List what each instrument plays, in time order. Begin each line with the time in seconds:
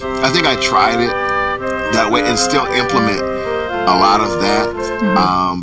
0.00 bassoon C3, clarinet G4, oboe C5, flute E5
0.52 bassoon C4
0.79 flute F5
1.04 bassoon B3, oboe D5, flute G5
1.57 bassoon C4, oboe C5, flute D#5
1.84 bassoon D#4
2.09 bassoon D4, clarinet G#4, oboe B4, flute F5
2.35 bassoon C4, oboe C5
2.62 bassoon B3, clarinet G4, oboe D5, flute G5
2.88 bassoon G3, flute F5
3.15 bassoon C4, oboe C5, flute D#5
3.44 bassoon A#3
3.68 bassoon A3, clarinet F4, flute F5
4.10 flute D#5
4.19 bassoon A#3, oboe A#4, flute D5
4.72 bassoon A3, oboe C5, flute C5
5.01 clarinet D#4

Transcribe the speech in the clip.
I think I tried it that way and still implement a lot of that. Um,